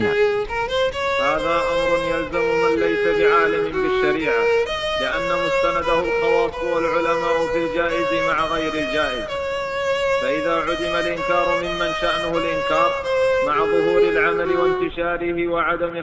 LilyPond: \new Staff \with { instrumentName = "violin" } { \time 4/4 \tempo 4 = 129 gis'4 ais'8 c''8 cis''4 c''4~ | c''4 ais'4 gis'2 | fis'4 ais'4 dis''4 cis''4~ | cis''8 b'8 ais'4 b'2~ |
b'4 cis''4 dis''2 | cis''2. dis''4 | cis''4 dis''4. cis''4. | c''4 gis'2 fis'4 | }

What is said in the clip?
نعم. هذا أمر يلزم من ليس بعالم بالشريعة. لأن مستنده الخواص والعلماء في الجائز مع غير الجائز. فإذا عدم الإنكار ممن شأنه الإنكار مع ظهور العمل وانتشاره وعدم